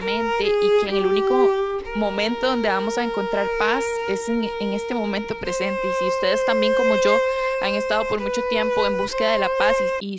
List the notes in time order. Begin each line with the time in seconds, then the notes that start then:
0.00 A#4
0.43 G#4
0.89 G4
1.84 A#4
5.45 C5
8.18 B4
9.10 C5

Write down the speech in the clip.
mente y que en el único momento donde vamos a encontrar paz es en, este momento presente. Y si ustedes también como yo han estado por mucho tiempo en búsqueda de la paz y,